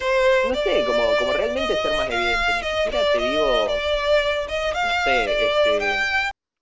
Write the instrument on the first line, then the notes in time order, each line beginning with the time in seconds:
violin
0.00 C5
0.53 D5
1.56 D#5
2.11 F5
2.62 D#5
2.92 D5
3.18 D#5
3.68 D5
4.48 D#5
4.74 F5
5.26 D5
5.79 G5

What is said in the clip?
no sé, como, como realmente ser más evidente. Ni siquiera te digo, no sé, este,